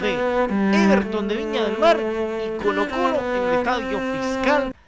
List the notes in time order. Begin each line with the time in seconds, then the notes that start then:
0.00 B3
0.49 G3
1.03 A3
2.63 D4
2.89 C4
3.14 B3
3.66 C4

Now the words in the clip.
de Everton de Viña del Mar y Colo Colo en el Estadio Fiscal